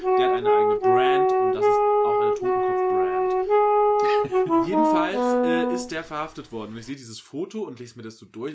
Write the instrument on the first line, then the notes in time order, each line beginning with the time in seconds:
saxophone
0.00 F#4
0.41 G#4
0.77 F#4
1.57 G#4
2.38 F#4
3.45 G#4
4.29 F#4
4.45 E4
4.69 D#4
5.10 B3